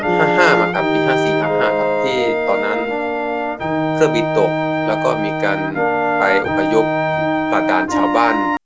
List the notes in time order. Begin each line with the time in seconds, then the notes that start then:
0.00 F3 D4 G#4 F5
0.73 D#3 D#4 G4 G5
1.43 G#3 C5 F5
2.15 A#3 A#4
2.88 D4
3.58 D#3 D#4 G5
5.74 A#3 D4 F5
6.44 D#3 D#4 G5
7.16 D#4
7.87 D4 F4 A#5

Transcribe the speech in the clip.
ห้าห้ามาครับ ปีห้าสี่ห้าห้าครับ ที่ตอนนั้นเครื่องบินตกแล้วก็มีการไปอพยพปราดานชาวบ้าน